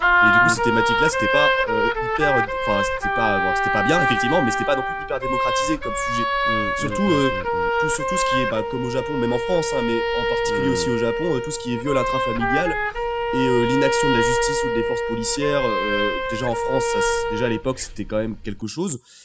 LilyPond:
\new Staff \with { instrumentName = "oboe" } { \time 4/4 \tempo 4 = 109 f'4 ais'4 c''4 ais'8 a'8 | g'8 c''4 g'2~ g'8~ | g'4. c''4 cis''4.~ | cis''8 c''4 ais'4 c''4 ais'8~ |
ais'1~ | ais'4. c''4 g'8 gis'8 ais'8~ | ais'1 | c''2 ais'2 | }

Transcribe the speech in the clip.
et du coup Mm. ces thématiques là c'était pas euh, hyper enfin c'était pas bon, c'était pas bien effectivement mais c'était pas non plus hyper démocratisé comme sujet. Mm, Surtout, mm, euh, mm, mm, tout surtout ce qui est bah, comme au Japon même en France hein, mais en particulier aussi au Japon euh, tout ce qui est viol intrafamilial et euh, l'inaction de la justice ou des forces policières euh, déjà en France ça, déjà à l'époque c'était quand même quelque chose.